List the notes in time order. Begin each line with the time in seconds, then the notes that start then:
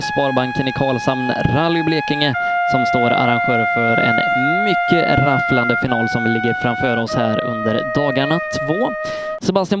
0.00 G#5
2.33 F5
5.87 F#5
7.07 D#5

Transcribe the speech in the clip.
Sparbanken i Karlshamn Rally Blekinge som står arrangör för en mycket rafflande final som ligger framför oss här under dagarna två. Sebastian